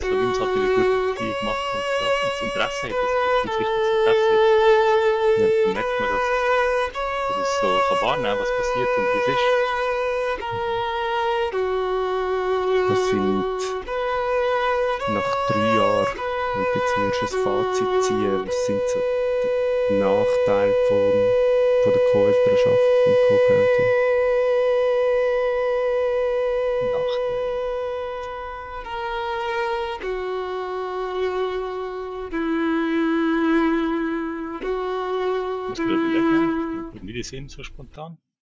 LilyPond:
\new Staff \with { instrumentName = "violin" } { \time 4/4 \tempo 4 = 52 fis'4 cis''4. b'8 a'4~ | a'4 b'4 cis''4 b'4~ | b'4 ais'4 fis'2 | b'4 cis''4 b'4 fis'4 |
b'1~ | b'1~ | b'4 ais'4 fis'2 | e'2 fis'4 e'4 | }